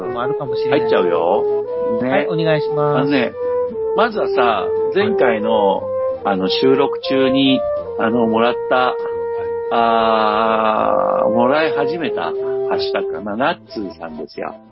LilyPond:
\new Staff \with { instrumentName = "horn" } { \time 4/4 \tempo 4 = 145 fis'8 gis'8 a'2 gis'4 | b'4 a'2. | b'4 a'4 g'4 a'4 | g'4 b'4 c''4 ais'4~ |
ais'4 c''4 d''4 ais'4~ | ais'1~ | ais'2 c''2 | ais'4 gis'8 g'2~ g'8 | }